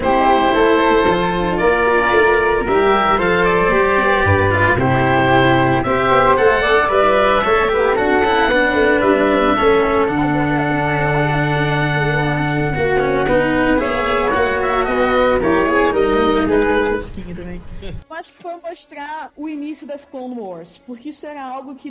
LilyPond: <<
  \new Staff \with { instrumentName = "oboe" } { \time 4/4 \tempo 4 = 113 c''2. d''4~ | d''4 e''4 f''8 d''4.~ | d''4 c''2 e''4 | fis''4 e''2 fis''4~ |
fis''4 e''2 fis''4~ | fis''1~ | fis''2 e''4 fis''8 e''8 | dis''4 cis''4 dis''4 b'4 | }
  \new Staff \with { instrumentName = "flute" } { \time 4/4 g'4 a'2 ais'4~ | ais'2 c''2 | b'4 g'2 c''4~ | c''8 d''4. cis''8 b'8 a'4 |
b'2 a'2~ | a'1 | fis'4 b'4 cis''2 | b'4 ais'8 gis'8 ais'4 gis'4 | }
  \new Staff \with { instrumentName = "cello" } { \time 4/4 e'2 f'2~ | f'4 g'4 a'4 g'4~ | g'8 f'8 e'2 g'4 | a'4 b'4 a'8 g'8 fis'8 e'8 |
d'2 cis'4 d'4~ | d'1 | fis'8 cis'8 dis'4 gis'4 fis'4~ | fis'4 g'8 gis'8 dis'2 | }
  \new Staff \with { instrumentName = "tuba" } { \time 4/4 c'4 a4 f4 ais4 | a4 g4 f4 g4 | g,4 c2 c'8 b8 | a4 g4 a4 d'8 cis'8 |
b8 a8 g4 a4 d4~ | d1 | ais4 b2 ais4 | b4 e'4 g4 gis4 | }
>>